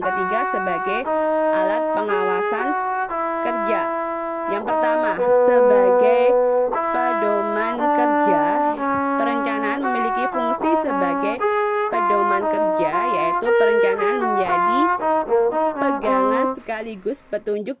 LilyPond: \new Staff \with { instrumentName = "trombone" } { \time 4/4 \tempo 4 = 116 fis'2 dis'2 | gis'4 fis'4 e'2~ | e'4 dis'4 b2~ | b4 e'2 d'4~ |
d'4 cis'2 fis'4 | e'8 dis'8 cis'4 gis'4 f'4 | dis'4 f'4 ais'4 gis'8 fis'8 | f'4 dis'8 ais8 dis'8 cis'8 c'4 | }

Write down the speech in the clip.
ketiga sebagai alat pengawasan kerja. Yang pertama, sebagai pedoman kerja, perencanaan memiliki fungsi sebagai pedoman kerja yaitu perencanaan menjadi pegangan sekaligus petunjuk